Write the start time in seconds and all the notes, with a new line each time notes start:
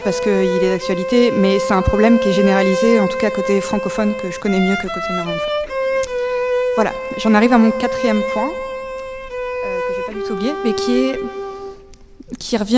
0.00 B4
0.79 C5
4.44 F5
4.86 E5
5.25 D5
5.68 C5
6.06 B4
6.87 C5
9.29 B4
10.13 G4